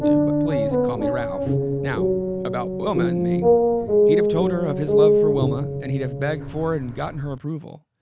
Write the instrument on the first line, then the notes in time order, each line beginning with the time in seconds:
tuba
0.00 D4
0.48 C#4
0.71 B3
1.00 C#4
1.45 C#3
1.96 F#3
2.95 F3
3.41 A#3
3.87 G#3
4.37 F#3
4.87 G#3
5.40 C#3